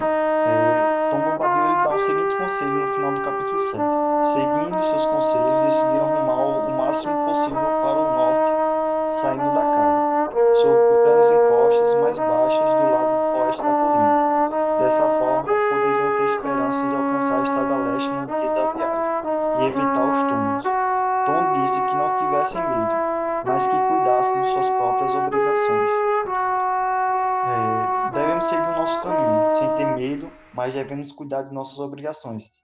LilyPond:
\new Staff \with { instrumentName = "trombone" } { \time 4/4 \tempo 4 = 64 dis'4. f'8 g'2 | d'4 dis'2~ dis'8 d'8 | dis'2 d'4 ais4~ | ais4 dis'4. d'4 dis'8~ |
dis'8 gis'4 cis'2 dis'8 | e'8 dis'8 cis'4 fis'2 | e'4 fis'2 gis'4 | fis'2 e'4 dis'4 | }